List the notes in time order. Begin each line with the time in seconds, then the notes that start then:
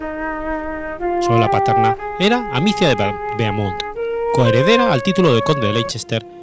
0.00 D#4
0.99 F4
1.45 G4
1.98 G#4
3.95 A#4
4.44 C5
4.93 C#5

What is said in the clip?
Su la paterna era Amicia de Beaumont, coheredera al título de conde de Leicester